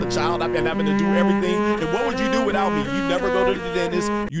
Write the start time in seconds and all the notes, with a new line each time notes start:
0.00 A#2
0.71 G3
1.43 G#3
1.78 A#3
2.12 C4
2.50 G#3
2.85 C#4
3.18 B3
3.56 A#3
3.91 G#3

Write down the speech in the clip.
a child. I've been having to do everything. And what would you do without me? You never go to the dentist. You